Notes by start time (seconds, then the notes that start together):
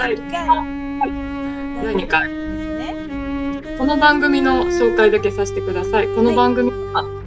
0.00 C#4
2.07 D#4
3.08 C#4
3.64 D#4
4.10 F4
5.16 G4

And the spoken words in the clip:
はい第2回、は い。第二回ですね。この番組の紹介だけさせてください。この番組は